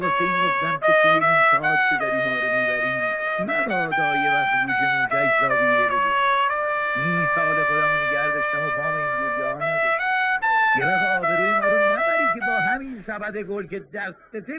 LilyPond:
\new Staff \with { instrumentName = "trumpet" } { \time 4/4 \tempo 4 = 150 cis''2 dis''4 e''4 | fis''4 dis''2.~ | dis''8. e''8 fis''8 g''2 fis''16~ | fis''8. e''4 d''4 cis''4~ cis''16~ |
cis''16 d''2.~ d''8.~ | d''1 | e''4 fis''4 a''4 fis''4 | e''4 d''4 e''4 fis''4 | }